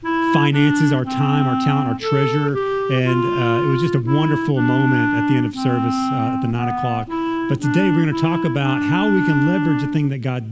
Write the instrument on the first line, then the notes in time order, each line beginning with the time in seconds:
clarinet
0.02 E4
0.51 D4
1.03 C4
2.00 A4
2.52 G4
3.03 F4
4.03 E4
4.53 D4
5.53 C4
6.54 B3
7.07 E4
7.59 D4
8.08 E4
8.59 D4